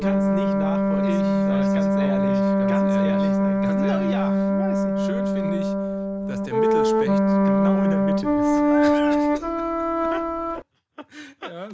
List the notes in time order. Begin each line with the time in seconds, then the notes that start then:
0.00 G3
6.49 A3
7.04 G3
8.21 D4
9.40 E4